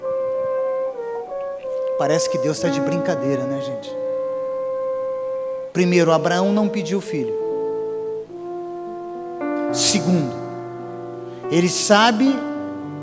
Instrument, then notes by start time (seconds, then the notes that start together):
horn
0.00 C5
0.94 A#4
1.28 C#5
1.62 C5
2.55 C#5
3.84 C5
5.76 A#4
7.04 A4
8.28 F4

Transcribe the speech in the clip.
Parece que Deus está de brincadeira, né, gente? Primeiro, Abraão não pediu filho. Segundo, ele sabe